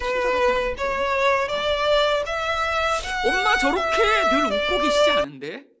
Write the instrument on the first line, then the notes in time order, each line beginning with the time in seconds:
violin
0.00 B4
0.77 C#5
1.48 D5
2.26 E5
3.03 F#5
3.75 E5
4.50 D5